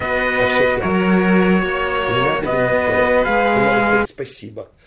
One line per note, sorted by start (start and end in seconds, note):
0.00 0.78 B3
0.00 3.23 F#4
0.00 0.80 B4
0.00 0.79 D#5
0.80 1.62 F#3
0.80 1.61 A#4
0.80 2.42 C#5
1.62 2.43 A#3
1.62 2.42 C#5
2.42 3.26 B3
2.42 4.05 B4
2.42 3.24 D#5
3.23 4.05 G#3
3.23 4.05 G#4
3.23 4.05 F5